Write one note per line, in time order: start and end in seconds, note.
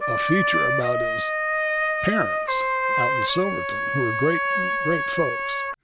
0.00 0.82 D5
0.83 2.47 D#5
2.47 3.27 C5
3.27 5.73 C#5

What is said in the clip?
a feature about his parents out in Silverton, who were great great folks.